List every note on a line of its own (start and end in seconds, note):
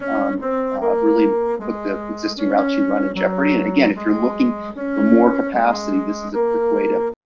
0.00 0.37 C#4
0.41 0.80 C4
0.80 1.59 A#3
1.59 2.36 G#3
2.36 3.14 C#4
3.14 3.93 F#3
3.95 4.74 G#3
4.74 5.53 C#4
5.53 6.32 G#3
6.33 7.12 A#3